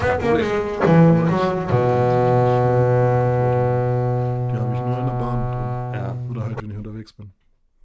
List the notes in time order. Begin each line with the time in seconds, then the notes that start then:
0.00 B3
0.20 A#3
0.40 G#3
0.85 E3
1.29 F#3
1.69 B2